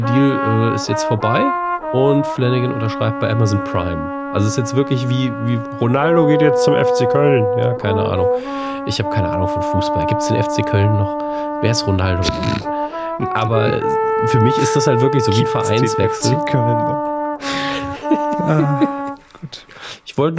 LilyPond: \new Staff \with { instrumentName = "trombone" } { \time 4/4 \tempo 4 = 100 cis'4. dis'8 f'4 dis'4 | cis'1~ | cis'2 b2~ | b4 a8 b8 cis'4 d'4~ |
d'1 | e'4 d'8 e'8 fis'8 gis'8 a'4~ | a'2. d'4~ | d'4 cis'4 d'4 cis'4 | }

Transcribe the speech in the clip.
Deal äh, ist jetzt vorbei und Flanagan unterschreibt bei Amazon Prime. Also es ist jetzt wirklich wie, wie Ronaldo geht jetzt zum FC Köln. Ja, keine Ahnung. Ich habe keine Ahnung von Fußball. Gibt es den FC Köln noch? Wer ist Ronaldo? Aber äh, für mich ist das halt wirklich so wie ein Vereinswechsel. FC Köln noch. ah, gut. Ich wollte